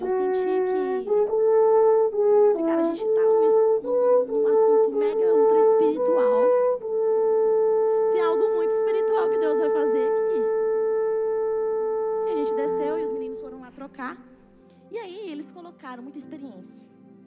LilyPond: \new Staff \with { instrumentName = "horn" } { \time 4/4 \tempo 4 = 141 fis'2~ fis'8 gis'8 a'4~ | a'4 gis'4 e'4 a'4~ | a'4 b'4 a'4. gis'8 | a'2 b'2 |
a'1~ | a'1~ | a'1~ | a'1 | }